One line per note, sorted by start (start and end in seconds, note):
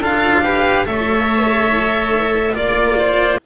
0.00 0.85 D4
0.00 0.43 F4
0.00 0.42 A4
0.00 0.85 F5
0.43 0.85 G4
0.43 0.86 B4
0.85 2.54 A3
0.85 2.54 A4
0.85 2.54 C#5
0.85 2.54 E5
2.54 3.38 A#3
2.54 3.38 F4
2.54 2.96 D5
2.54 3.38 D5
2.98 3.38 C5